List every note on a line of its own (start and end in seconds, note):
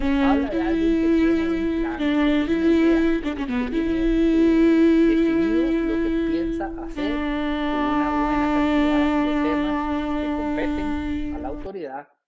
0.00 0.49 C#4
0.52 1.98 E4
1.98 2.47 D4
2.47 3.21 E4
3.24 3.36 D4
3.36 3.47 C#4
3.47 3.72 B3
3.72 6.94 E4
6.94 11.66 D4